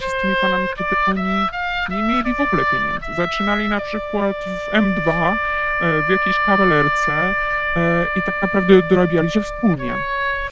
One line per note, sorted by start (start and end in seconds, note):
0.00 0.75 C5
0.77 1.14 D5
1.15 1.52 E5
1.52 1.89 F5
1.90 2.24 E5
2.24 2.99 D5
3.01 3.76 E5
3.77 9.77 D5
9.78 10.50 C#5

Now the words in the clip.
się z tymi panami, kiedy oni nie mieli w ogóle pieniędzy. Zaczynali na przykład w M2, e, w jakiejś kawalerce e, i tak naprawdę dorabiali się wspólnie.